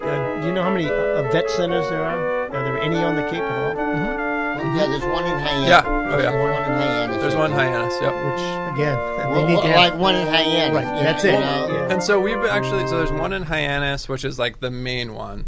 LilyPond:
<<
  \new Staff \with { instrumentName = "trumpet" } { \time 4/4 \tempo 4 = 144 e''1 | fis''4 d''4 e''4 fis''4 | g''4 fis''4 f''4 ais''4 | a''4. g''8 f''4 e''4 |
f''4 g''4 a''2~ | a''4 f''2. | g''2. dis''4 | d''8 dis''16 f''16 d''4 c''2 | }
  \new Staff \with { instrumentName = "horn" } { \time 4/4 b'4 cis''4 d''4 cis''4~ | cis''4 b'4 a'2~ | a'2. g'4 | c''4 e''4 a'8 b'8 cis''4 |
d''4 c''2.~ | c''4 d''2. | ais'2 d''4. c''8~ | c''4 b'4 g'2 | }
  \new Staff \with { instrumentName = "trombone" } { \time 4/4 gis'4. a'8 b'4 a'8 gis'8 | fis'2 e'4 d'4 | cis'4 d'2 g'4 | f'4 e'4 f'8 g'8 a'4~ |
a'4 g'4 f'2~ | f'1 | dis'2 d'4 dis'8 g'8 | gis'8 d'8 g'8 f'8 dis'2 | }
  \new Staff \with { instrumentName = "tuba" } { \time 4/4 e'8 dis'8 cis'4 gis4 a4 | ais4 b4 cis'4 d'4 | a4 d'2 e'4 | f'4 cis'4 d'4 a4 |
d'4 e'4 f'2 | f4 ais2. | dis4 dis'4 b4 c'4 | f4 g4 c2 | }
>>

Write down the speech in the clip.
do you know how many uh, uh, vet centers there are? Are there any on the Cape at all? Well, yeah, there's one in Hyannis. Yeah. Oh, yeah. There's one in Hyannis. There's I one in. Hyannis. Yep. Which again, they Well, need well, to have, like one in Hyannis. right. you That's know, it. you know? Yeah. And so we've actually so there's one in Hyannis, which is like the main one.